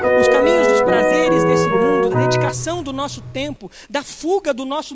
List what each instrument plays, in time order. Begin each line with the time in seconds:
0.00 trombone B3, tuba B3, horn F#4, trumpet D#5
0.22 tuba A#3
0.40 tuba G#3, horn G#4, trumpet E5
0.85 tuba F#3, horn D#4, trumpet D#5
1.25 tuba E3, horn G#4, trumpet C#5
1.68 tuba F#3, trombone A#3, horn F#4
2.12 tuba B2, trombone D#4, trumpet B4